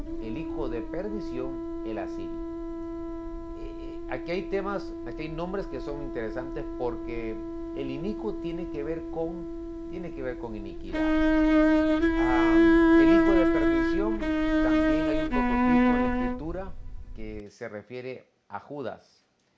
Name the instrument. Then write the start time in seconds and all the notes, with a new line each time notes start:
viola
0.00 E4
10.93 D#4
12.00 E4
14.20 D#4
15.30 B3